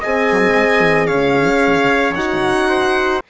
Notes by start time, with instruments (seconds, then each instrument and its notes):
0.00 bassoon C4, horn G#4, trumpet D#5, violin G#5
1.06 bassoon C#4, trumpet C#5, violin F5
2.15 bassoon D#4, horn F#4, violin F#5
2.69 trumpet C5